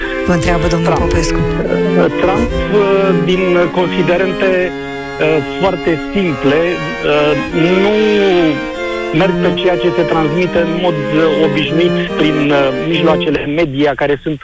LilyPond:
<<
  \new Staff \with { instrumentName = "violin" } { \time 4/4 \tempo 4 = 144 c''2 b'2 | a'4 b'4 c''8 ais'8 gis'4 | cis''4 dis''2 f''4~ | f''1 |
g''4 gis''4 f''4 g''4~ | g''4 f''4 dis''4 d''4~ | d''4 dis''4 c''2 | d''4 dis''4 d''4 c''4 | }
  \new Staff \with { instrumentName = "violin" } { \time 4/4 g'4 a'2 gis'4 | a'8 g'8 f'4 g'2 | f'4 ais'4 gis'2~ | gis'2. cis''4~ |
cis''4 c''4 ais'2 | c''2 ais'8 a'8 ais'4~ | ais'2 gis'2~ | gis'4 g'4 f'8 g'8 a'4 | }
  \new Staff \with { instrumentName = "viola" } { \time 4/4 e'2 f'4 e'8 d'8 | c'4 d'4 c'2 | cis'2 c'4 cis'4~ | cis'2. gis'4 |
ais'4 dis'4 f'4 dis'4~ | dis'4 f'2.~ | f'4 dis'2. | f'4 ais8 c'8 d'8 dis'8 f'4 | }
  \new Staff \with { instrumentName = "cello" } { \time 4/4 c'4 a4 d4 e4 | f4 d4 e4 f4 | ais8 gis8 fis4 gis4 cis4~ | cis2 cis'4 c'4 |
ais4 c'4 d'4 dis'8 d'8 | c'8 ais8 a4 f4 ais4 | gis4 g4 gis4 g4 | f4 g8 a8 ais4 f4 | }
>>